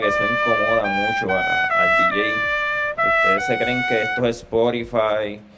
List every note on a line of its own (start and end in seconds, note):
0.01 0.83 D5
0.83 1.25 G5
1.28 1.70 F#5
1.70 2.10 E5
2.10 2.95 D5
2.97 3.37 E5
3.37 4.22 F#5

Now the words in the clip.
Que eso incomoda mucho al DJ. Ustedes se creen que esto es Spotify,